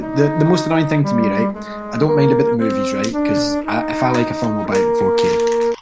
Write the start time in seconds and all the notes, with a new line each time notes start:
0.00 D#4
1.02 G3
1.53 G#3
2.05 A#3
2.57 C4
3.11 D4
3.64 D#4
4.69 A#3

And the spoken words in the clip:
The the most annoying thing to me, right? I don't mind about the movies, right? Because hmm. if I like a film, I'll buy it in 4K,